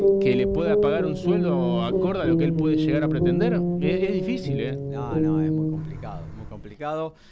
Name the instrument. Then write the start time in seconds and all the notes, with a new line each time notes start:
tuba
0.00 G3
0.64 G#3
0.96 F#3
1.24 F3
1.91 F#3
2.23 E3
2.54 D#3
3.19 F3
3.81 F#3
4.44 C#3
5.11 D#3